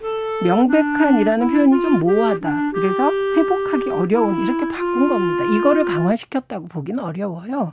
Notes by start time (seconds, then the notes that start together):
0.00 A4
0.66 D4
1.36 E4
1.68 F4
2.04 G4
2.40 D4
2.72 G4
4.12 E4
4.76 F4